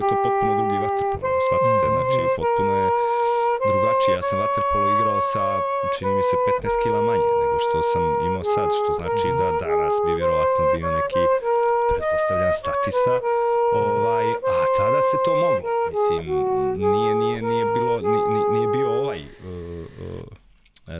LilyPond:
\new Staff \with { instrumentName = "saxophone" } { \time 4/4 \tempo 4 = 100 g'2 c''2 | ais'2 c''4 cis''4~ | cis''2 b'4 ais'4~ | ais'2 gis'4 ais'4 |
gis'4 c''4 cis''8 c''8 ais'4 | dis''4 cis''8 b'8 ais'2 | c''2 ais'8 gis'8 fis'4 | gis'4 ais'4 gis'2 | }